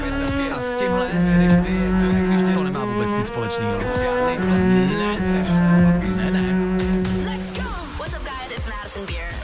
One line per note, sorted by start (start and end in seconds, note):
0.00 0.52 C#4
0.52 1.07 B3
1.11 1.64 F3
1.64 2.73 F#3
2.73 3.25 G#3
3.25 3.80 A#3
3.82 4.37 B3
4.37 4.89 F#3
4.89 5.16 G#3
5.18 5.45 F#3
5.47 6.00 F3
6.00 7.64 F#3